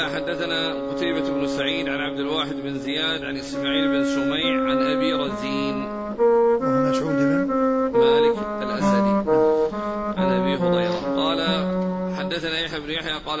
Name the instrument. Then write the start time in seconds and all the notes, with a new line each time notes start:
bassoon
0.00 C#3
3.50 C#4
4.40 C4
5.26 G#3
6.16 A#3
6.59 C4
7.04 C#4
7.46 C4
7.92 A#3
8.34 G#3
8.79 G3
9.24 D#3
9.70 G#3
10.16 F#3
10.58 F3
10.99 C#3
11.45 F#3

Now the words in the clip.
حدثنا قتيبة بن سعيد عن عبد الواحد بن زياد عن إسماعيل بن سميع عن أبي رزين. وهو مسعود بن مالك الأسدي. نعم, نعم. عن أبي هريرة. قال حدثنا يحيى بن يحيى قال